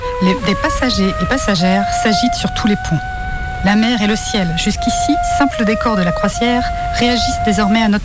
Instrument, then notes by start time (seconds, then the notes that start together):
flute
0.00 B4
0.40 C#5
0.78 D#5
1.58 F5
2.36 F#5
4.74 F5
5.51 D#5
6.32 F5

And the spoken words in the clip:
des passagers et passagères s'agitent sur tous les ponts. La mer et le ciel, jusqu'ici simple décor de la croisière, réagissent désormais à notre